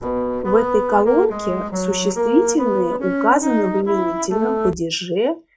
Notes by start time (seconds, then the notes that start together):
0.01 B2
0.44 B3
1.05 A#3
1.29 G#3
1.71 F#3
2.14 A#3
2.57 B3
2.99 C#4
3.40 D#4
3.86 E4
4.29 A3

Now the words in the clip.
В этой колонке существительные указаны в именительном падеже